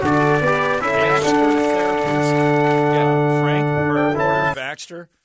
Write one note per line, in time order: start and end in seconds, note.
0.00 0.40 D3
0.00 0.41 F#4
0.00 0.42 A4
0.00 0.81 D5
0.40 0.81 B3
0.40 0.80 G4
0.40 0.82 B4
0.80 1.21 C#4
0.80 1.21 E4
0.80 4.54 A4
0.80 1.21 E5
1.21 4.14 D4
1.21 2.03 D4
1.21 3.95 F#5
2.03 3.75 D3
3.76 4.16 D4
3.95 4.16 G5
4.14 4.54 C#4
4.14 4.54 E4
4.14 4.54 A5